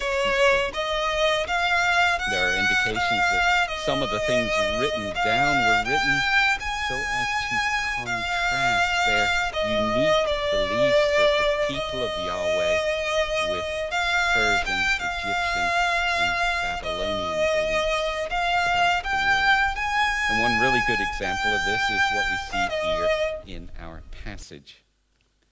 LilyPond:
\new Staff \with { instrumentName = "violin" } { \time 4/4 \tempo 4 = 82 cis''4 dis''4 f''4 fis''4 | f''4 dis''2 f''4 | g''4 gis''2 f''4~ | f''4 dis''4 d''2 |
dis''2. f''4 | g''8 f''2~ f''8 dis''4~ | dis''4 f''4 g''4 gis''4~ | gis''4 g''4.~ g''16 f''16 dis''4 | }